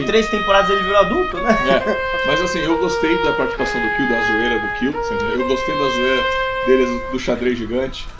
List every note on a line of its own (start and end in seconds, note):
0.00 1.34 D#5
1.35 1.79 C#5
1.79 2.69 C5
2.69 3.57 A#4
3.57 4.92 G#4
4.93 5.38 A#4
5.38 7.17 C5